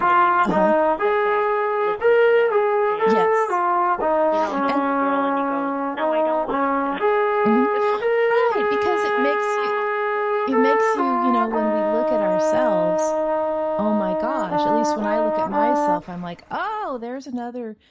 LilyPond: \new Staff \with { instrumentName = "trombone" } { \time 4/4 \tempo 4 = 120 f'4 dis'4 gis'2 | ais'4 gis'4 a'4 f'4 | dis'4 cis'2. | dis'4 cis'4 gis'2 |
ais'4 gis'2.~ | gis'4 a'4 f'4 dis'4~ | dis'1~ | dis'4 d'4 dis'4 d'4 | }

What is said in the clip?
and you need uh-huh. to step back and listen to that. And yes. you know, the and, little girl and you go, "No, I don't want to." Mm-hmm. you? Right, because it makes now. you it makes you, you know, when we look at ourselves, oh my gosh, at least when I look at myself, I'm like, oh, there's another